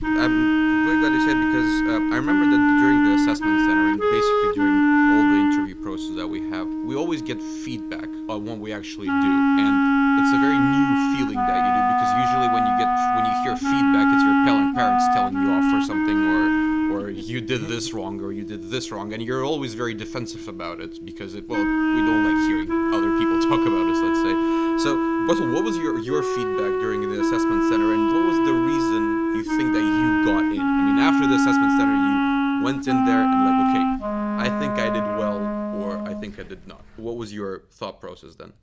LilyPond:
\new Staff \with { instrumentName = "clarinet" } { \time 4/4 \tempo 4 = 53 dis'2 d'4 dis'8 gis'8 | d'4 dis'2. | cis'2 b2 | cis'4 b8 cis'8 dis'4 e'4~ |
e'2. dis'4 | e'2. fis'4 | e'2 dis'4 cis'4~ | cis'4 c'4 gis2 | }